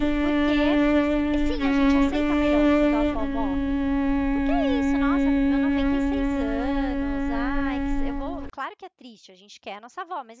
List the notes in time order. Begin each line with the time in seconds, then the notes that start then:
0.00 D4
1.59 C#4
2.12 D4
3.17 C#4